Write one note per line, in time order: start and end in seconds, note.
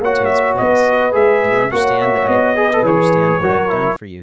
0.00 0.57 A#3
0.00 1.11 F#4
0.00 0.58 C#5
0.00 0.24 F#5
0.24 0.53 E5
0.57 1.14 B3
0.57 1.72 B4
0.57 1.14 D#5
1.11 1.71 G#3
1.11 1.68 G#4
1.11 1.71 E5
1.71 2.27 A#3
1.71 2.55 F#4
1.71 2.57 C#5
1.71 1.99 F#5
2.00 2.28 E5
2.27 2.82 B3
2.27 2.84 D#5
2.55 2.69 G#4
2.55 3.41 B4
2.72 2.84 A4
2.82 3.39 E3
2.82 3.41 G#4
2.82 3.96 C#5
3.41 3.96 F#3
3.41 3.68 F#4
3.41 3.96 A#4
3.68 3.96 E4